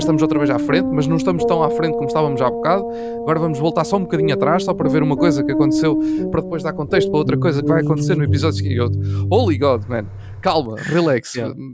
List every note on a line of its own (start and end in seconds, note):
0.00 0.33 D#4
0.33 0.67 D4
0.67 1.36 C4
1.38 4.13 A#3
4.13 4.80 G3
4.80 5.14 C4
5.17 5.49 D4
5.49 6.17 D#4
6.17 6.86 F#3
6.91 7.25 G3
7.25 7.59 C3
7.59 8.25 D3
8.25 9.63 G2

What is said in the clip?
estamos outra vez à frente, mas não estamos tão à frente como estávamos há bocado, agora vamos voltar só um bocadinho atrás, só para ver uma coisa que aconteceu, para depois dar contexto para outra coisa que vai acontecer no episódio seguinte. Holy God, man, calma, relax, yeah.